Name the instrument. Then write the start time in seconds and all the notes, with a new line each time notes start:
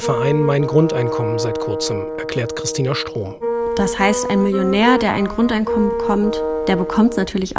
bassoon
0.00 A#3
0.56 D#3
3.40 A#3
3.96 B3
4.50 C4
4.80 A#3
5.04 G#3
5.65 A#3
6.19 D#3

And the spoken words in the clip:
Verein Mein Grundeinkommen seit kurzem, erklärt Christina Strom. Das heißt, ein Millionär, der ein Grundeinkommen bekommt, der bekommt es natürlich